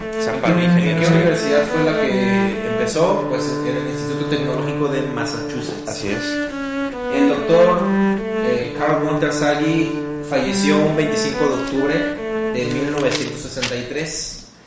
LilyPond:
\new Staff \with { instrumentName = "cello" } { \time 4/4 \tempo 4 = 143 a4 f4 e4 a4 | b8 a8 g4 a4 d4~ | d1~ | d2~ d8 d'4 cis'8~ |
cis'8 b4 a4 g4 a8~ | a8 d2.~ d8~ | d4 g4 a4 b8 cis'8 | d'4 a4 d2 | }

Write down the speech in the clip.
O sea, ¿En para qué, en ingeniero qué universidad fue la que empezó? Pues en el Instituto Tecnológico de Massachusetts. Así es. El doctor eh, Carl von Terzaghi falleció un 25 de octubre de 1963